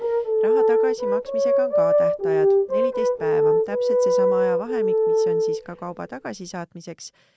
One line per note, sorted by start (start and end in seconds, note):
0.00 0.24 A#4
0.24 0.98 A4
0.98 1.22 B4
1.25 1.69 C#5
1.69 2.18 D5
2.19 2.68 G4
2.68 2.92 C5
2.92 3.17 B4
3.19 3.68 A4
3.68 4.65 B4
4.66 5.63 A4